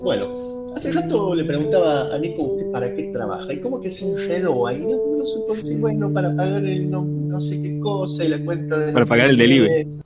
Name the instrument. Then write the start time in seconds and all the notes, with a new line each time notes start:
tuba
0.00 B3
0.83 E3
1.61 A3
2.42 G3
3.19 F#3
4.00 G3
4.80 A3
5.60 D3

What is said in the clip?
Bueno, hace rato le preguntaba a Nico, ¿usted para qué trabaja? Y cómo que se enredó ahí, no, no supo decir, bueno, para pagar el no, sé qué cosa y la cuenta de... Para pagar el delivery.